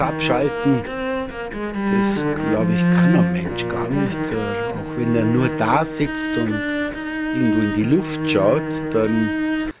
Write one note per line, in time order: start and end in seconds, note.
0.01 0.41 D#3
0.41 0.85 A#3
0.86 1.29 C4
1.29 1.51 A#3
1.53 1.74 G#3
1.74 2.16 G3
2.16 2.36 D3
2.36 2.58 D#3
2.58 3.44 F3
3.48 3.91 A#2
3.92 4.10 G3
4.10 4.32 D#3
4.33 4.74 A#3
4.74 6.04 D#3
6.05 6.48 D#4
6.49 6.92 D4
6.94 7.80 D#4
7.81 9.04 D#3
9.04 9.68 D#4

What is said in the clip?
abschalten, das glaube ich kann ein Mensch gar nicht. Äh, auch wenn er nur da sitzt und irgendwo in die Luft schaut, dann